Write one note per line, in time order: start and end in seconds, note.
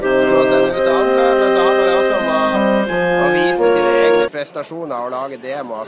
0.00 0.73 C3
0.00 0.71 D#4
0.00 0.72 G4
0.00 0.71 C5
0.71 2.15 C4
0.71 2.16 G4
0.71 3.60 C5
0.71 2.85 D#5
2.15 2.50 G#3
2.15 2.86 C4
2.51 2.87 G3
2.86 3.57 F3
2.86 4.28 F4
2.86 3.58 G#5
3.57 4.28 A#3
3.57 4.28 A#4
3.57 4.28 C#5